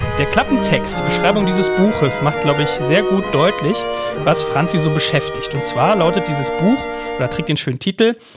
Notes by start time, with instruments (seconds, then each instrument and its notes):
0.00 double bass G#3, trombone G#4, viola B4, violin D#5
0.45 double bass G3, trombone D#4, viola A#4
0.89 double bass F3, trombone D4, viola G#4, violin F5
1.36 double bass D#3, trombone D#4, viola F#4
1.42 violin F#5
1.84 double bass A#3, viola B4, violin F5
2.08 double bass G#3
2.30 double bass A#3, trombone D4, viola A#4
2.51 double bass B3
2.76 trombone D#4, viola F#4, violin D#5
3.22 double bass G#3, trombone F4, viola B4
3.69 double bass A#3, viola A#4, violin D5
4.14 double bass D#3, trombone G4, violin D#5
5.53 double bass A#3, trombone D4, violin F5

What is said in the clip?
der Klappentext, die Beschreibung dieses Buches macht, glaube ich, sehr gut deutlich, was Franzi so beschäftigt. Und zwar lautet dieses Buch oder trägt den schönen Titel